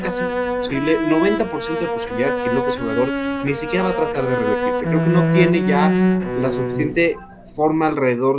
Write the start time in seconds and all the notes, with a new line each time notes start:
0.00 B3
0.73 E4
1.41 A#3
2.08 B3
2.77 C#4
3.48 A#3
4.15 B3
4.84 E3
5.53 F#3
6.23 B2